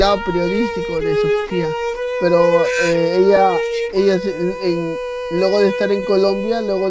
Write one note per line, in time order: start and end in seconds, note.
0.02 0.99 A#4
0.99 1.48 G#4
1.49 1.94 A#4
1.94 2.92 B4
2.92 3.90 A#4
3.94 6.89 B4